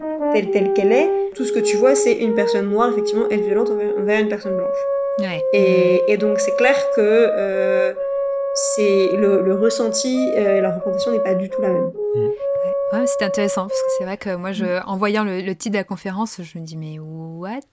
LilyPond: \new Staff \with { instrumentName = "horn" } { \time 4/4 \tempo 4 = 136 dis'8 d'8 g'2 gis'4~ | gis'4 ais'4 gis'2~ | gis'2 cis''2 | c''2 cis''2 |
dis''4 c''4 cis''2~ | cis''2. dis''4~ | dis''8 cis''4. c''4 gis'4 | cis''2. c''4 | }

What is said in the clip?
telle telle qu'elle est, tout ce que tu vois, c'est une personne noire, effectivement, être violente envers, une personne blanche. Ouais. Et, mm. et, donc c'est clair que euh, c'est le, le, ressenti euh, et la représentation n'est pas du tout la même. Mm. Ouais, c'était intéressant parce que c'est vrai que moi, je, mm. en voyant le, le, titre de la conférence, je me dis mais what?